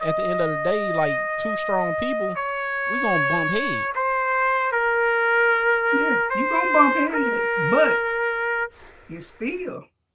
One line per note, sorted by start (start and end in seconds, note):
0.00 2.35 D#5
2.35 3.93 C#5
3.95 4.72 C5
4.72 6.29 A#4
6.30 7.09 C5
7.12 8.70 A#4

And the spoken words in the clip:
at the end of the day, like two strong people, we gonna bump heads. Yeah, you gonna bump heads, but it's still